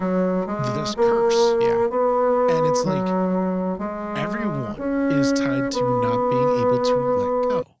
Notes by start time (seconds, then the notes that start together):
0.00 F#3
0.46 G#3
0.96 A#3
1.90 B3
2.84 F#3
3.78 G#3
4.78 C#4
5.72 B3